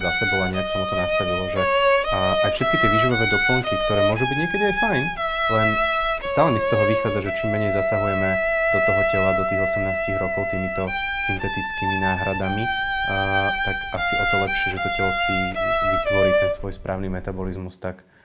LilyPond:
\new Staff \with { instrumentName = "violin" } { \time 4/4 \tempo 4 = 116 fis''4 dis''2 cis''4 | dis''4 e''4 fis''4 dis''4 | gis''2 e''2 | cis''2 e''2~ |
e''1~ | e''4 g''4 a''2 | g''2. f''4 | g''8 f''4. e''4 d''4 | }